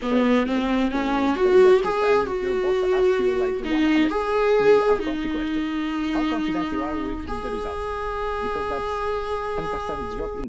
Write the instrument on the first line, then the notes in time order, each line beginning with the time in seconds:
viola
0.02 B3
0.46 C4
0.91 C#4
1.36 F#4
1.84 G#4
2.26 F#4
3.64 D#4
4.10 G#4
4.99 D#4
7.27 G#4